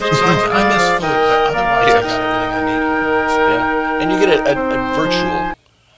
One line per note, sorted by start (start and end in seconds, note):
0.00 0.48 G#3
0.00 1.00 G#4
0.00 0.48 C5
0.00 0.49 D#5
0.49 0.75 G3
0.49 1.01 D5
0.49 1.00 F5
0.75 0.99 F3
0.99 1.50 D#3
0.99 2.51 A#4
0.99 1.51 D#5
0.99 1.51 G5
1.52 2.02 A#3
1.52 2.03 D5
1.52 2.00 F5
2.00 3.01 D#4
2.00 2.53 D#5
2.00 5.02 G5
2.53 5.54 D#4
2.53 4.54 A#4
3.01 4.01 D#3
4.01 4.51 D#4
4.54 5.03 C4
4.54 5.54 C5
5.03 5.53 F3
5.03 5.54 G#5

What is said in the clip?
So I, I miss food, but otherwise I got everything I need here. Honestly. Yeah, and you get a, a, a virtual